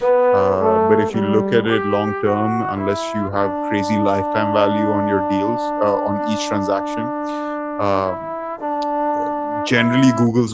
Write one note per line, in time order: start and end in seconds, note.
0.00 0.56 B3
0.59 1.11 A3
1.11 1.67 G3
1.69 2.25 G4
2.25 2.76 F#4
2.76 3.32 E4
3.34 8.04 D4
8.04 8.60 E4
8.60 9.71 D4
9.71 10.27 E4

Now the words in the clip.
uh, but if you look at it long term, unless you have crazy lifetime value on your deals uh, on each transaction, um, generally Google's